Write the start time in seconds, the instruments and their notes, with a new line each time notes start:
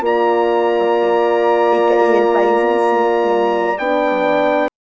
0.00 bassoon A#3, horn F4, saxophone D5, trumpet A#5
3.78 bassoon B3, horn D4, trumpet G5